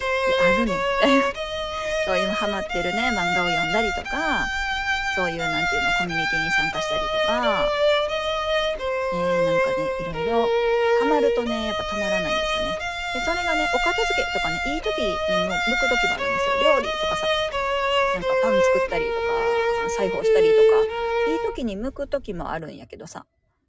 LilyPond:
\new Staff \with { instrumentName = "violin" } { \time 4/4 \tempo 4 = 89 c''4 cis''4 dis''2 | f''2 g''2 | f''4 g''4 dis''4 d''4 | dis''4 c''2 ais'4~ |
ais'4 dis''2 f''4~ | f''2 dis''4 f''4 | cis''4 dis''4 cis''4 c''4 | ais'2 a'4 ais'4 | }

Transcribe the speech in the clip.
いや、あるねん、みたいな。そう、今ハマってるね、漫画を読んだりとか、そういうなんていうの、コミュニティに参加したりとか、ねなんかね、いろいろ、ハマるとね、やっぱ止まらないんですよね。で、それがね、お片付けとかね、いい時にも向く時もあるんですよ。料理とかさ、なんかパン作ったりとか、裁縫したりとか、いい時に向く時もあるんやけどさ、